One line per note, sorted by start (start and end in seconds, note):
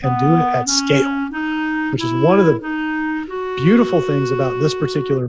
0.02 0.66 B3
0.66 1.30 C#4
1.30 1.96 D#4
1.97 2.60 E4
2.60 3.25 D#4
3.27 5.21 F#4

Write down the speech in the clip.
and do it at scale, which is one of the beautiful things about this particular